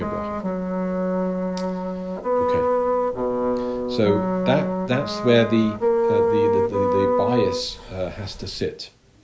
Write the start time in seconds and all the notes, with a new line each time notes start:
0.00 G#3
0.42 F#3
2.22 B3
3.14 B2
4.03 F#3
4.89 G#3
5.79 A#3
6.70 B3